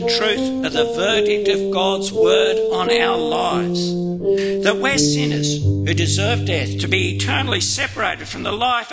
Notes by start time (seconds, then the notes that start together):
0.00 A#3
0.35 C4
0.73 A#3
1.09 G#3
1.41 G3
2.13 A3
2.84 A#3
3.50 F3
4.22 G3
4.92 D3
5.61 G2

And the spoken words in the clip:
truth of the verdict of God's word on our lives. That we're sinners who deserve death, to be eternally separated from the life